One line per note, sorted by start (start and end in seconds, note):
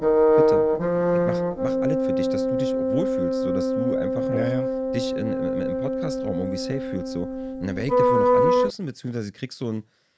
0.00 0.78 D#3
0.78 1.54 F3
1.54 7.86 C4
7.88 8.67 B3